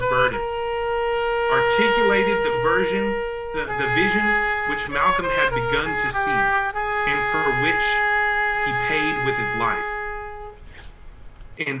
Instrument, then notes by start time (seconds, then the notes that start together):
oboe
0.00 B4
0.32 A#4
3.67 G#4
4.91 C#5
5.22 C5
5.50 A#4
5.84 G#4
6.13 G4
6.73 G#4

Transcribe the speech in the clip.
burden, articulated the version, the, the vision which Malcolm had begun to see, and for which he paid with his life. And